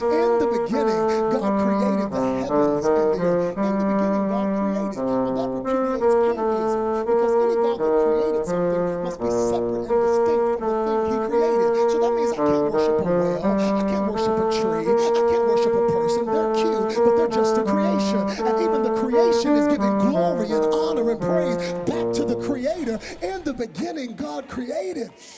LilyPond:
\new Staff \with { instrumentName = "bassoon" } { \time 4/4 \tempo 4 = 85 ais4 a4 g4 c8 d8 | dis8 f8 g2 c4 | c'8 ais8 a4 ais4 dis4 | f4 ais,4 ais4 a4 |
ais4. d8 dis8 f8 g4 | a4 ais2 a4 | ais8 a8 g4 a4 ais8 d'8 | g8 f8 dis4 f4 ais,4 | }